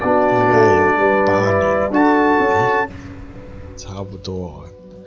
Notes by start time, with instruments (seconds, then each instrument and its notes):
0.00 tuba B3, trombone D4, horn F#4, trumpet D5
0.51 tuba A3
0.97 tuba G3, horn B4
1.43 trombone E4
1.90 tuba D4, trombone F#4, horn A4, trumpet A5
2.39 tuba C#4